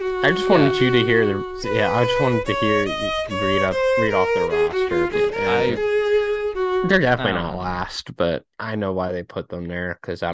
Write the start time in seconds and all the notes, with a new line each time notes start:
0.00 F#4
1.63 B4
2.45 C#5
2.86 D#5
3.30 C#5
3.71 C5
4.08 A#4
4.50 G#4
4.72 F#4
4.90 F4
5.11 G#4
5.32 A#4
5.75 G#4
6.54 F#4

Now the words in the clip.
I just Yeah. wanted you to hear the yeah. I just wanted to hear you, you read up read off their roster. Yeah, I- they're definitely not Um, last, but I know why they put them there because I